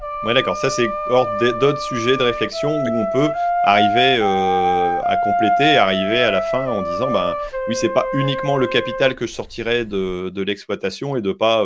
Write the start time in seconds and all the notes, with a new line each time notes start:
0.00 D5
2.51 E5
3.33 F5
4.18 G5
5.02 F5
5.83 E5
6.66 D5
7.52 C5